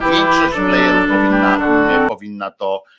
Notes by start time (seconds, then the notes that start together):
0.00 E3 E4 G4 B4
0.50 D4 A4 D5
0.56 F#3
1.07 G3 B4
1.30 G4
1.58 D3 F#4 A4
1.88 C4